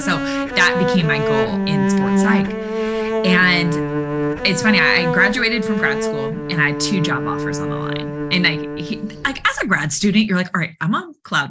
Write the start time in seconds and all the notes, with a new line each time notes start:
0.00 C#4
0.50 B3
1.01 A3
1.48 G3
2.46 A3
3.40 D3
4.39 B3
5.36 A3
6.33 D3